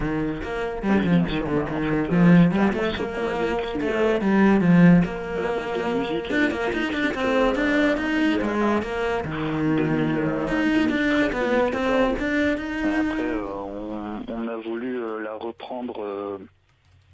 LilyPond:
\new Staff \with { instrumentName = "cello" } { \time 4/4 \tempo 4 = 143 dis4 ais4 g8 f8 dis8 d8 | dis4 f4 g8 a8 ais4~ | ais4 a4 g4 f4 | ais2. d'8 ais8 |
dis'8 d'8 c'4 d'4 dis'4 | gis4 ais4 dis2~ | dis4 dis'4 d'4 b4 | c'4 d'4 dis'2 | }